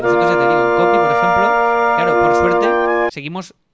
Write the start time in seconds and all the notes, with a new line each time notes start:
0.00 A#3 F4 D5 F5
1.06 A#4
2.07 F4
2.62 G5
2.86 G#5